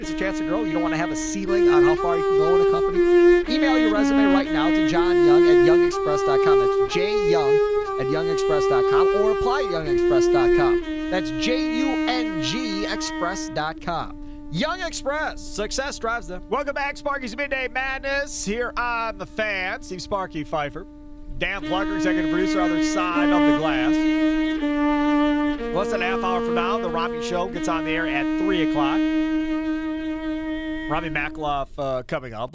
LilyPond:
\new Staff \with { instrumentName = "viola" } { \time 4/4 \tempo 4 = 61 dis'4. f'8 g'4 f'8 dis'8 | cis'8 dis'8 f'4 g'4 gis'4 | g'2 f'4 dis'4~ | dis'2 d'2~ |
d'1~ | d'2 dis'4. d'8 | dis'4 d'4 ais2 | dis'1 | }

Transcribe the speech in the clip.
It's a chance to grow. You don't want to have a ceiling on how far you can go in a company. Email your resume right now to John Young at jungexpress.com. That's J Young at jungexpress.com or apply at jungexpress.com. That's J U N G express.com. Jung Express, success drives them. Welcome back, Sparky's Midday Madness here on the fan. Steve Sparky Pfeiffer, Dan Plucker, executive producer, other side of the glass. Less than a half hour from now, the Rami Show gets on the air at 3 o'clock. Rami Makloff uh, coming up.